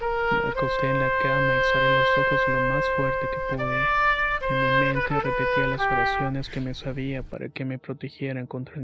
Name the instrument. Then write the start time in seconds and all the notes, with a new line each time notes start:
oboe
0.00 A#4
0.55 C5
3.58 D5
4.41 C5
4.94 B4
5.10 A4
5.23 B4
5.77 G4